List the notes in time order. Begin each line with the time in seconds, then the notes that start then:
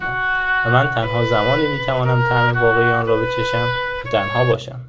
0.00 F#4
1.01 B4
2.04 A#4
2.53 F#4
3.06 B4
4.04 C#5